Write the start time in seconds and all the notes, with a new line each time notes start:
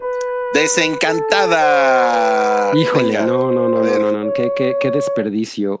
0.00 B4
1.04 A4
1.59 C5
2.11 B4
3.16 C5
4.20 C#5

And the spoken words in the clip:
Desencantada. Híjole, Venga. no, no, no, no, no, no, qué, qué, qué desperdicio.